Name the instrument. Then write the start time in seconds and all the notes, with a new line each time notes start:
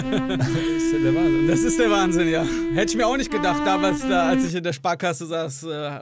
viola
0.00 C4
0.46 E4
3.29 D4
3.99 C4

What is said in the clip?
das ist ja der Wahnsinn. Das ist der Wahnsinn, ja. Hätte ich mir auch nicht gedacht, damals, da, als ich in der Sparkasse saß äh,